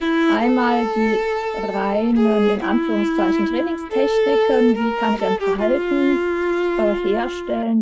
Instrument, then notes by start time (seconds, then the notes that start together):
violin
0.01 E4
0.40 A4
2.16 G#4
2.61 E4
3.90 A4
4.75 A#4
5.19 A4
5.40 G4
5.58 F4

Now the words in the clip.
einmal die reinen, in Anführungszeichen, Trainingstechniken. Wie kann ich ein Verhalten äh, herstellen?